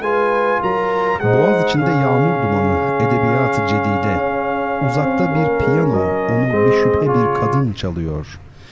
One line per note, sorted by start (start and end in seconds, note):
0.00 0.59 G#3
0.00 1.20 F4
0.00 0.61 B4
0.00 0.60 G#5
0.61 1.19 F#3
0.61 1.20 A#4
0.61 1.19 A#5
1.19 1.75 G#3
1.19 1.78 D#4
1.19 1.79 C5
1.19 1.78 F#5
1.75 4.11 C#3
1.75 6.49 C#4
1.75 5.31 G#4
1.75 5.89 F5
4.12 5.01 C#4
5.01 5.30 C4
5.31 5.59 A#3
5.31 6.48 A#4
5.59 5.88 G#3
5.91 6.50 F#3
5.91 7.08 D#5
6.49 7.05 G#3
6.49 7.05 C4
6.49 7.67 G#4
7.05 7.64 C#3
7.05 7.64 F4
7.05 7.66 C#5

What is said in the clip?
Boğaz içinde yağmur dumanı, edebiyatı cedide. Uzakta bir piyano, onu bir şüphe bir kadın çalıyor.